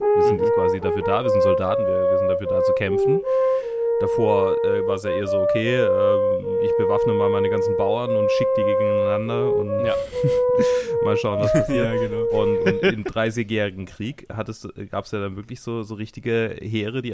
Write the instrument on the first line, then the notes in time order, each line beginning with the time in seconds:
horn
0.01 G#4
0.38 A#4
0.81 G#4
1.01 A#4
1.22 C5
1.61 C#5
2.43 C5
2.85 G4
3.22 C5
3.62 A#4
5.03 C5
5.24 D5
5.64 C5
6.42 A#4
8.04 C5
9.25 G#4
9.66 C#5
10.11 B4
10.84 A#4
11.29 D#5
11.68 C#5
11.89 B4
12.09 A#4